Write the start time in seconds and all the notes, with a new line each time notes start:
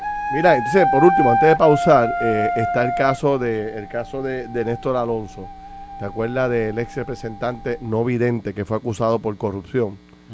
0.00 G#5
0.78 G5
1.59 F5
3.18 G5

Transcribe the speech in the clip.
Mira, entonces, por último, antes de pausar, eh, está el caso de el caso de, de Néstor Alonso. ¿Te acuerdas del ex representante no vidente que fue acusado por corrupción?